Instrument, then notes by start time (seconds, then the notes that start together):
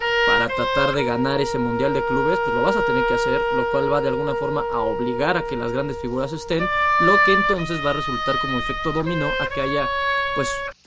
oboe
0.00 A#4
0.48 C5
0.96 A#4
6.58 D5
7.57 D#5
9.05 C5
9.49 C#5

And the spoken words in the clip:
para tratar de ganar ese mundial de clubes, pues lo vas a tener que hacer, lo cual va de alguna forma a obligar a que las grandes figuras estén, lo que entonces va a resultar como efecto dominó a que haya pues